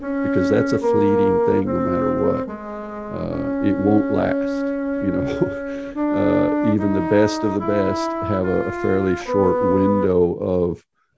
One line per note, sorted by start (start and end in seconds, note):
0.00 0.81 C#4
0.81 1.63 A#3
1.65 2.46 C4
2.46 3.28 G#3
3.28 5.94 C#4
5.94 6.76 D4
6.78 7.59 D#4
7.59 8.41 E4
8.42 9.24 F4
9.25 10.07 B3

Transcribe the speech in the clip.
because that's a fleeting thing no matter what. Uh, it won't last you know. Uh, even the best of the best have a, a fairly short window of